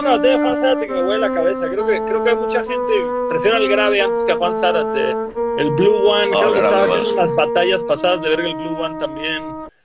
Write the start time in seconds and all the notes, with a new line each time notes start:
0.00 D4
0.87 C4
1.78 A3
2.65 B3
3.51 C4
3.98 A#3
4.40 A3
5.34 A#3
7.94 D#4